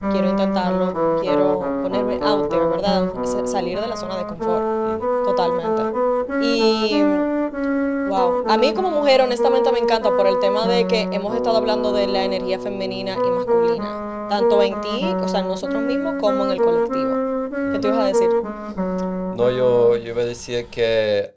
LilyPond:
\new Staff \with { instrumentName = "bassoon" } { \time 4/4 \tempo 4 = 96 g4 fis8 e8 d8 cis8 b,8 d8 | e8 fis8 b,4 gis4 a4 | b4 a8 b8 cis'8 a8 d'4 | cis'4 b8 a8 gis4 ais4 |
b4 fis4 b,2~ | b,4 b8 ais8 gis4 ais8 gis8 | fis4 cis'4 c'8 ais8 c'4 | cis'8 c'8 ais8 gis8 fis4 gis4 | }